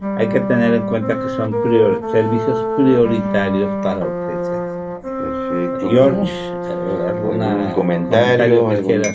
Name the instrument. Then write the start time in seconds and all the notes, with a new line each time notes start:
bassoon
0.00 G3
0.99 C4
1.50 A#3
2.00 A3
3.02 G3
3.99 F3
5.02 C4
6.03 F3